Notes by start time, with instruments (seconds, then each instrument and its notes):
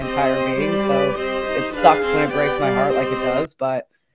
0.00 cello C4, viola G4, violin C5 D#5
0.56 cello G3, violin D5
0.88 violin B4
1.15 cello C4, violin C5 D#5
1.46 cello D#4
1.71 cello D4, viola G#4, violin B4 F5
2.01 cello C4, violin C5
2.27 cello B3, viola G4, violin D5 G5
2.61 cello G3, violin F5
2.87 cello C4, violin C5 D#5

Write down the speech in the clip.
entire being. So it sucks when it breaks my heart like it does but